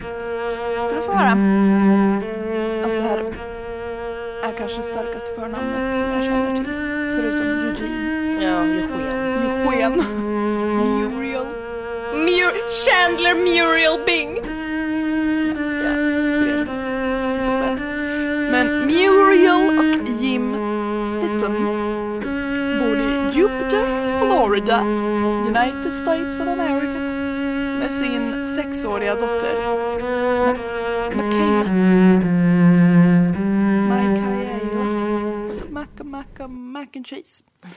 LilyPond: \new Staff \with { instrumentName = "cello" } { \time 4/4 \tempo 4 = 54 ais4 g4 a4 ais4~ | ais4 c'4 d'4 dis'4 | c'4 gis4 ais2~ | ais4 dis'4 d'4 c'4 |
d'4 dis'4 gis2 | cis'4 c'4 gis4 cis'4~ | cis'2 ais4 b8 ais8 | gis8 fis8 f4 g4 gis4 | }